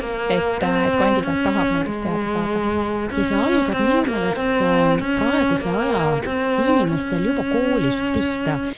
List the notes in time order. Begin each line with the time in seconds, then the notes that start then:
0.00 A#3
0.61 C4
1.23 C#4
1.85 G#3
3.10 C#4
3.72 C4
4.07 A#3
4.36 C4
4.99 C#4
5.60 A#3
6.25 C4
6.88 C#4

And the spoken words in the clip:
et, et kandidaat tahab nendest teada saada ja see algab minu meelest äh, praeguse aja inimestel juba koolist pihta.